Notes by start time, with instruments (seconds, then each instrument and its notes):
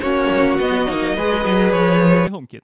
0.00 cello A#3, viola C#4, violin F#4 C#5
0.58 cello B3, viola B3, violin D#5
0.87 cello A#3, viola D#4
1.16 cello G#3, viola G#4, violin B4
1.45 cello F#3
1.72 cello F3, violin C#5